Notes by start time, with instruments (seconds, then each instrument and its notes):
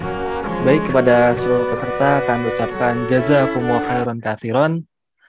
0.00 double bass F#3, cello A#3, viola C#4, flute F#4
0.44 double bass F3, cello G#3, flute C#5
0.92 double bass F#3, cello A#3, viola F#4
1.33 double bass B2, cello B3, flute D5
1.77 double bass B3, cello F#4, viola B4
2.69 double bass F#3, viola A4, flute C#5
3.15 double bass C#4, cello E4, flute E5
3.60 cello D4, double bass D4, flute F#5
3.86 cello C#4